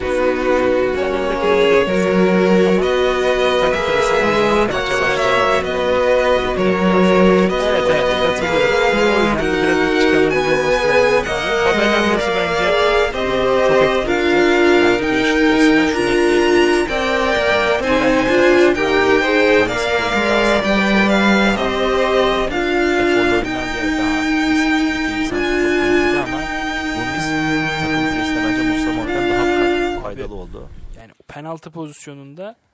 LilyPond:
<<
  \new Staff \with { instrumentName = "violin" } { \time 4/4 \tempo 4 = 64 b'4 cis''2 dis''4 | e''4 fis''8 e''8 dis''4 cis''4 | dis''4 f''4 fis''4 gis''4 | fis''4 f''4 dis''4 f''4 |
g''4 ais''4 g''4 gis''4 | g''4 f''4 g''8 f''8 dis''4 | f''4 g''2 gis''4 | g''2. f''4 | }
  \new Staff \with { instrumentName = "violin" } { \time 4/4 fis'4. gis'8 ais'4 b'4~ | b'4 cis''4 b'4 ais'4 | b'2 ais'4 b'4 | dis''4 d''4 c''4 ais'4~ |
ais'2 d''4 c''4 | ais'8 c''8 d''2 c''4 | ais'1~ | ais'1 | }
  \new Staff \with { instrumentName = "viola" } { \time 4/4 dis'4 cis'4 fis'2 | gis'4 fis'2.~ | fis'4 gis'4 fis'4. gis'8 | ais'4. gis'8 g'4 f'4 |
dis'4 f'4 ais'4 dis'8 f'8 | g'8 gis'8 ais'4 b'4 g'4 | f'4 dis'2 f'4 | dis'2. f'4 | }
  \new Staff \with { instrumentName = "cello" } { \time 4/4 b4 ais4 fis4 b4 | ais8 gis8 ais4 b4 fis4 | b4 ais8 gis8 dis'4 b4 | ais8 gis8 ais4 c'4 d'4 |
dis'4 d'4 c'8 ais8 c'8 d'8 | dis'4 ais8 gis8 g4 c'4 | d'4 dis'2 d'4 | dis'4 dis4 dis'4 d'4 | }
>>